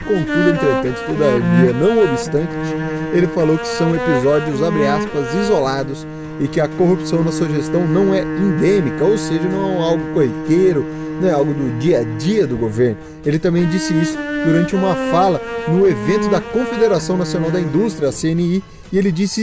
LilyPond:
\new Staff \with { instrumentName = "cello" } { \time 4/4 \tempo 4 = 106 dis'8 d'8 c'8 ais8 gis8 f8 ais4 | dis2 ais4 b8 ais8 | gis4 ais4 dis2~ | dis1~ |
dis1~ | dis1 | dis'4 d'4 c'4 ais4 | gis4 ais4 dis2 | }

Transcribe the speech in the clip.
contudo, entretanto, todavia, não obstante, ele falou que são episódios, abre aspas, isolados e que a corrupção na sua gestão não é endêmica, ou seja, não é algo corriqueiro, não é algo do dia a dia do governo. Ele também disse isso durante uma fala no evento da Confederação Nacional da Indústria, a CNI, e ele disse